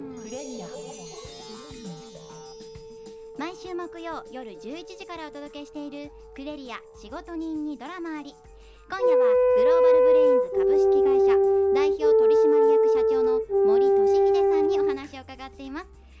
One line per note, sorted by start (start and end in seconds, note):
0.00 8.99 A4
8.99 10.49 B4
10.52 12.00 G4
12.00 13.49 A4
13.49 14.99 G4